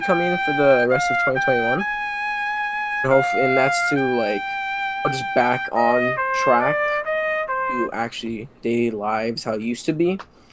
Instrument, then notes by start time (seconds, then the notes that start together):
trumpet
0.00 G5
0.89 F5
1.34 G5
1.78 G#5
3.09 F5
3.95 G5
5.75 D#5
6.17 C5
6.60 D5
7.04 D#5
7.47 C5